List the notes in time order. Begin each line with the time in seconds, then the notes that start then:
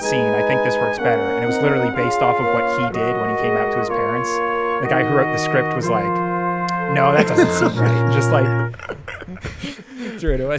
0.00 G#3 D#4 B4 G#5
0.97 A#3 C#4 A#4 F#5
1.44 C4 D#4
1.94 C#4 F4 G#4 F5
2.40 A#3 C#5
2.90 F#3 F#4 A#4 D#5
3.40 G#3
3.87 A#3 F4 C#5
4.82 D#3 F#4 D#5
5.82 F3 F4 C5
6.77 A4
7.25 D#4
7.73 A#2 C#4 F4 A#4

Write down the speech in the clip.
scene. I think this works better." And it was literally based off of what he did when he came out to his parents. The guy who wrote the script was like, "No, that doesn't seem right." Just like threw it away.